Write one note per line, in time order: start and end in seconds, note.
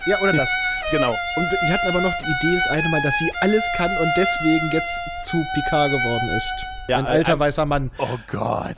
0.00 0.82 F#5
0.82 1.10 D#5
1.11 2.22 F5
2.22 2.77 F#5
2.77 3.32 G#5
3.33 5.26 F5
5.26 6.93 F#5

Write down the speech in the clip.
Ja, oder das. genau. Und wir hatten aber noch die Idee das eine Mal, dass sie alles kann und deswegen jetzt zu Picard geworden ist. Ja, ein alter ein- weißer Mann. Oh Gott.